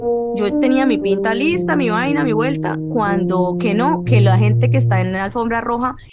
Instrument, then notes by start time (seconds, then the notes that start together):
tuba
0.00 A#3
0.49 D4
1.00 G3
1.51 F3
2.02 D#3
3.05 F3
4.05 A#2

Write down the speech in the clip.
Yo tenía mi pinta lista, mi vaina, mi vuelta, cuando que no, que la gente que está en la alfombra roja